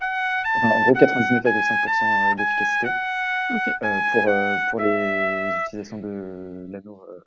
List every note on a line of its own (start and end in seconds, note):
0.00 0.44 F#5
0.44 0.92 A5
0.94 1.42 F#5
1.44 1.87 G#5
1.87 2.34 A5
2.37 2.84 G#5
2.84 3.79 F#5
3.81 4.26 G#5
4.26 4.74 F#5
4.77 5.73 E5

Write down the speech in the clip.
enfin en gros 99,5% euh, d'efficacité euh, pour, euh, pour les utilisations de l'anneau